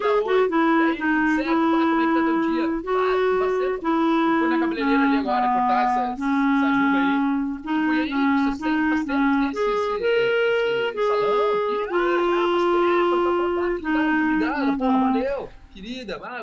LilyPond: \new Staff \with { instrumentName = "clarinet" } { \time 4/4 \tempo 4 = 126 gis'8 fis'8 e'4 dis'4 e'4~ | e'2 fis'2 | e'2 cis'4 b4~ | b4 cis'2. |
dis'4 cis'4 dis'4 cis'4 | gis'4 ais'2 gis'4~ | gis'4 f'2.~ | f'4 dis'4. cis'8 c'4 | }